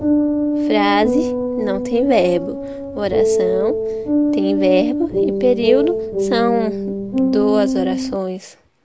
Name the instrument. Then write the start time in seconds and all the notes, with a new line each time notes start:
tuba
0.00 D4
1.03 B3
2.05 C#4
3.11 A3
4.05 D4
5.12 G3
5.61 A3
6.12 G3
7.12 C4